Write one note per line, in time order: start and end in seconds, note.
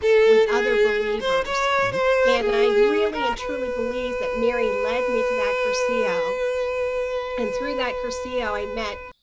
0.02 0.46 A4
0.46 1.18 G#4
1.20 1.44 C5
1.45 1.92 C#5
1.92 2.40 C5
2.40 3.12 G#4
3.12 3.36 A#4
3.37 9.12 B4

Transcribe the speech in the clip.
with other believers. Mm-hmm. And I really and truly believe that Mary led me to that Cursillo and through that Cursillo, I met